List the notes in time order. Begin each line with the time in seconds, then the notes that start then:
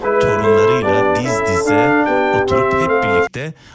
0.00 G#3 E4 B4
0.42 A3 A4 C5
0.81 B3 D4 G4 D5
1.23 C#4 E4 A4 E5
1.64 D4 F5
2.05 B3 G4 G5
2.46 C4 E5
2.87 A3 A4 F5